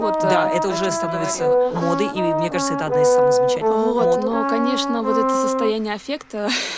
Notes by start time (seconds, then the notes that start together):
0.00 D#4
0.68 E4
1.37 B3
1.79 C#4
2.14 D#4
2.50 C#4
2.88 B3
3.58 A3
3.94 B3
4.31 C#4
5.01 C4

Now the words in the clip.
Вот, да, это уже становится модой, и мне кажется, это одна из самых замечательных вот, мод. Но, конечно, вот это состояние аффекта...